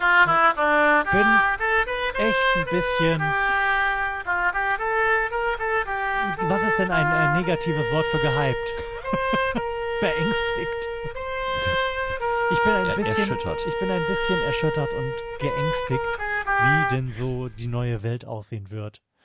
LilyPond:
\new Staff \with { instrumentName = "oboe" } { \time 4/4 \tempo 4 = 113 f'8 e'8 d'4 g'4 a'8 b'8 | c''4 b'4 g'2 | f'8 g'8 a'4 ais'8 a'8 g'4 | a'4 f'4 ais'2~ |
ais'4 c''4 ais'2~ | ais'4 c''2 ais'4~ | ais'8 a'8 ais'2.~ | ais'4 b'4 ais'8 gis'8 g'4 | }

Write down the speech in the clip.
Äh, ich bin echt ein bisschen was ist denn ein äh, negatives Wort für gehypt? Beängstigt. Ich bin ein er, bisschen erschüttert. Ich bin ein bisschen erschüttert und geängstigt, wie denn so die neue Welt aussehen wird.